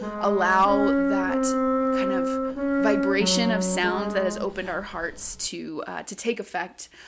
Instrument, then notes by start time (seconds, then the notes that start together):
bassoon
0.00 G#3
0.63 C#4
1.26 C4
2.54 C#4
3.19 F#3
3.81 G#3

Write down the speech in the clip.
allow that kind of vibration of sound that has opened our hearts to uh, to take effect.